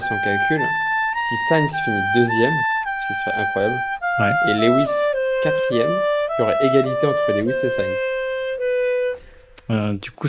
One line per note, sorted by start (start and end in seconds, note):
0.00 0.57 G5
0.57 1.13 A5
1.13 1.70 A#5
1.71 2.27 G5
2.27 2.84 A5
2.84 3.98 G5
4.00 4.57 F5
4.57 4.85 E5
4.85 5.14 D5
5.14 5.71 C5
5.71 6.28 D5
6.28 6.85 E5
6.85 7.42 D5
7.45 8.58 C5
8.58 9.15 B4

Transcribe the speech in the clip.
si on calcule, si Sainz finit deuxième, ce qui serait incroyable, Ouais. et Lewis quatrième, il y aurait égalité entre Lewis et Sainz. Euh, du coup,